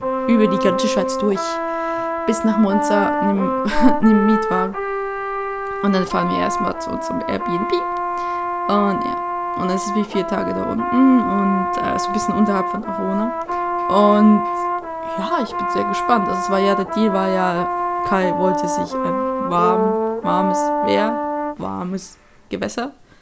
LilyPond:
\new Staff \with { instrumentName = "trombone" } { \time 4/4 \tempo 4 = 89 c'2 e'2 | d'4 c'8 d'8 a'4 g'4~ | g'4 f'4 e'4 f'4~ | f'2. e'4 |
f'2. e'4 | f'2 e'4 f'4~ | f'4 e'4 f'4 d'4 | c'4 a4 d'2 | }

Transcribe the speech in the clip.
über die ganze Schweiz durch bis nach Monza in einem Mietwagen und dann fahren wir erstmal zu unserem Airbnb. Und ja, und es ist wie vier Tage da unten und äh, so ein bisschen unterhalb von Arona. Und ja, ich bin sehr gespannt. Also es war ja, der Deal war ja, Kai wollte sich ein warm, warmes Meer, warmes Gewässer.